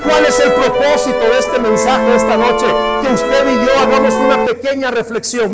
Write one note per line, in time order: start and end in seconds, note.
0.00 1.61 G#3
0.00 1.43 B3
0.00 1.62 B4
0.00 0.71 E5
0.73 1.62 D5
1.47 2.36 E4
1.61 3.04 A3
1.61 3.06 A4
1.61 2.33 C5
2.33 3.04 F4
2.33 3.05 D5
3.04 3.77 G#3
3.04 4.12 E4
3.04 3.76 B4
3.04 3.77 E5
3.76 4.47 A3
3.76 4.47 A4
3.76 4.47 C5
4.13 4.47 F#4